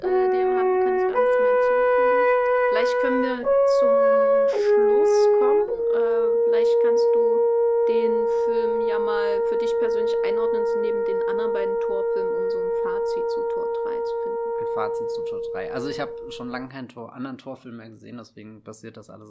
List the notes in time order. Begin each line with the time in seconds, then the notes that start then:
0.03 F#4
1.13 B4
3.43 C#5
4.53 G#4
5.68 A#4